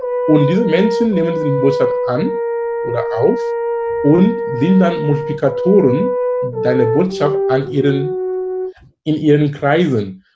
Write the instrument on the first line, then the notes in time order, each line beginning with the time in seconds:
horn
0.00 B4
0.54 A#4
1.11 B4
2.15 A#4
5.44 B4
6.53 A4
7.08 G4
7.64 F#4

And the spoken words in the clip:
Und diese Menschen nehmen diese Botschaft an oder auf und sind dann Multiplikatoren deiner Botschaft an ihren, in ihren Kreisen.